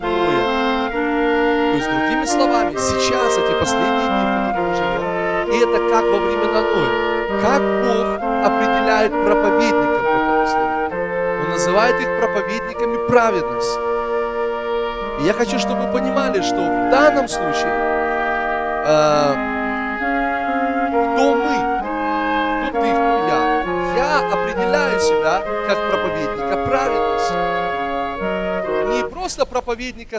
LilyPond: <<
  \new Staff \with { instrumentName = "flute" } { \time 4/4 \tempo 4 = 66 f''2 g''8 f''8 dis''4 | f''4. dis''8 d''2 | dis''4 f''4 d''4 g''4 | c''2 d''2~ |
d''4 dis''4 f''4 dis''4~ | dis''2 f''4. fis''8 | gis''4 f''8 fis''8 gis''4 fis''16 dis''8.~ | dis''4 f''2 dis''4 | }
  \new Staff \with { instrumentName = "oboe" } { \time 4/4 c''4 ais'2 c''4~ | c''4 ais'8 a'8 ais'2~ | ais'4 c''4 ais'2 | a'2 ais'2~ |
ais'2~ ais'8 gis'8 g'4~ | g'4 gis'2 ais'4 | c''4 cis''4. c''8 ais'4 | c''4 cis''2~ cis''8 c''16 ais'16 | }
  \new Staff \with { instrumentName = "clarinet" } { \time 4/4 f'8 c'8 d'4 dis'8 f'8 g'4 | c'4 f'2. | g'4 c'4 d'4 dis'4 | f'1~ |
f'4 ais8 c'8 d'4 ais4~ | ais4 c'4 cis'2 | dis'4 cis'8 dis'8 f'8 gis'8 ais'4 | gis'2. ais'8 fis'8 | }
  \new Staff \with { instrumentName = "bassoon" } { \time 4/4 a4 ais4 dis'8 d'8 c'8 ais8 | a8 g8 f4 ais4 a4 | g4 a4 ais4 dis4 | f2 ais2~ |
ais8 gis8 g4 ais,4 dis4~ | dis4 gis4 cis'8 c'8 ais4 | gis4 ais4 f4 fis8 dis8 | gis8 gis,8 cis8 dis8 f8 cis8 fis8 dis8 | }
>>